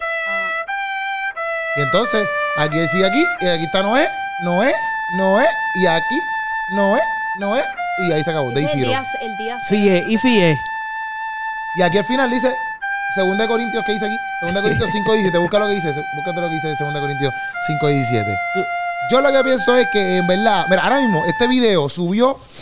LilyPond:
\new Staff \with { instrumentName = "trumpet" } { \time 4/4 \tempo 4 = 89 e''4 g''4 e''4 d''4 | e''8 f''8 g''2 a''4~ | a''2. g''8 f''8 | g''2. a''4~ |
a''2. g''4~ | g''2 a''4 g''4~ | g''2 f''2~ | f''4 g''2 a''4 | }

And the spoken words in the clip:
Ajá. Y entonces, aquí sigue aquí, y aquí está Noé, Noé, Noé, y aquí, Noé, Noé, y ahí se acabó. Day Dice el zero. día, el día Sí es, y sí es. Y aquí al final dice, Segunda de Corintios, ¿qué dice aquí? Segunda de Corintios 5, 17. Busca lo que dice, búscate lo que dice Segunda de Corintios 5, 17. Tú- Yo lo que pienso es que en verdad, mira, ahora mismo este video subió